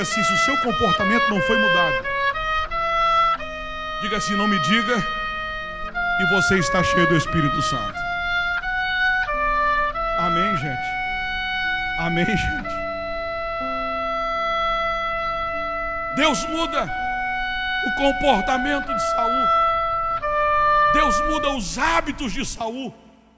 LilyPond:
\new Staff \with { instrumentName = "oboe" } { \time 4/4 \tempo 4 = 89 e''4 dis''8 cis''8 c''4 cis''8 dis''8 | e''4 dis''2.~ | dis''8. f''4 cis''4 dis''4 f''16~ | f''8. fis''4 d''4 e''4 fis''16~ |
fis''2~ fis''8. e''4~ e''16~ | e''1~ | e''4 fis''2. | e''2 d''2 | }